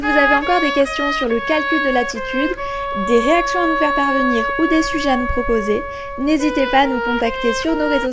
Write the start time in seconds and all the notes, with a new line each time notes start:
0.02 G#4
0.41 C#5
0.84 D#5
1.28 C#5
2.15 C5
2.56 C#5
6.38 B4
6.82 A#4
7.23 C5
7.67 A#4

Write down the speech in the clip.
vous avez encore des questions sur le calcul de latitude, des réactions à nous faire parvenir ou des sujets à nous proposer, n'hésitez pas à nous contacter sur nos réseaux